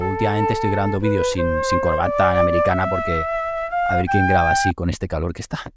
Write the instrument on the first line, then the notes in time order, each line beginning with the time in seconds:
flute
0.00 A4
1.01 B4
1.37 C5
2.02 D5
2.68 E5
3.70 F5
4.06 G5